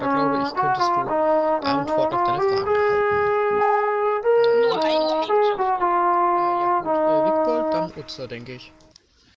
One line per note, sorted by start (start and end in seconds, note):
0.00 0.53 C#4
0.55 0.78 F#4
0.78 1.05 F4
1.09 1.61 D#4
1.61 1.85 C#4
1.85 2.11 D#4
2.11 2.38 F4
2.38 2.64 G4
2.65 4.23 G#4
4.23 4.75 A#4
4.75 5.28 D#4
5.28 5.54 G#4
5.57 5.79 F#4
5.79 6.84 F4
6.84 7.89 D#4